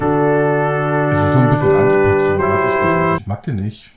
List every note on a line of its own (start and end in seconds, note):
0.00 1.59 D3
0.00 2.39 D4
0.00 1.60 F#4
0.00 1.58 A4
1.60 2.37 G3
1.60 3.18 G4
1.60 2.38 B4
2.37 2.77 F#3
2.37 3.18 E4
2.37 3.18 C5
2.81 3.18 E3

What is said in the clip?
es ist so ein bisschen Antipathie, weiß ich nicht. Also ich mag den nicht.